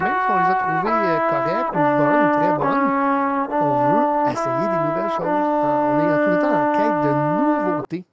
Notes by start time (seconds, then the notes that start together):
0.00 F#4
0.85 E4
1.73 D4
2.62 C#4
3.49 D4
4.34 E4
5.22 D4